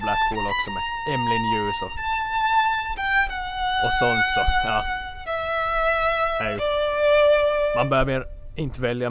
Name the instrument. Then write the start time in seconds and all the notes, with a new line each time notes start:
violin
0.00 A5
0.34 A#5
0.49 B5
0.66 A#5
1.97 A5
2.96 G5
3.29 F#5
5.25 E5
6.58 D5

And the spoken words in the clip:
Blackpool också med Emlyn Ljus och, och sånt så ja. Är ju. Man behöver inte välja